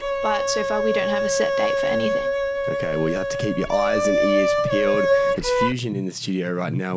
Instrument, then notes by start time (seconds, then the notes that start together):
violin
0.00 C#5
3.68 D5
4.69 C#5
5.43 B4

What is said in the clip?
But so far, we don't have a set date for anything. Okay, well, you have to keep your eyes and ears peeled. It's Fusion in the studio right now.